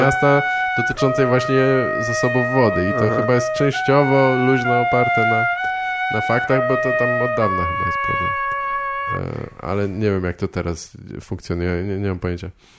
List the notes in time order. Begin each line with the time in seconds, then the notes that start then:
0.00 F#5
0.97 D#5
3.72 F#5
4.64 F5
5.56 F#5
6.49 D#5
7.39 C#5